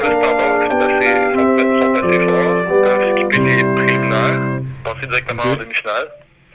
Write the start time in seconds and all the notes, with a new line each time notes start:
0.00 D4 A#4 F5
0.06 A#3
0.39 G#4
0.68 B3 G4 G5
1.04 F5
1.32 C4 E5
2.01 F3 A4 D5
2.67 G3 B3 G4
3.01 F4
3.31 C3 G3 E4 C5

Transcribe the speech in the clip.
le standard, qui sont assez, sont, sont assez forts, ils peuvent skipper les préliminaires, passer directement en demi-finale.